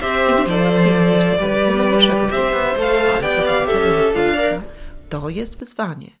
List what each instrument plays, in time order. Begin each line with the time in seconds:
0.00 cello C4, viola G4, violin C5 E5
0.46 cello F3, viola A4, violin D5
1.37 cello G3, viola G4, violin B4
2.30 cello C4, violin C5 E5
2.52 cello B3
2.75 cello A3, viola A4, violin F5
3.21 cello B3, viola G4, violin D5 G5
3.46 violin F5
3.66 cello C#4, violin A4 E5
4.12 cello D4, viola F4, violin F5
4.33 viola A#4, violin D5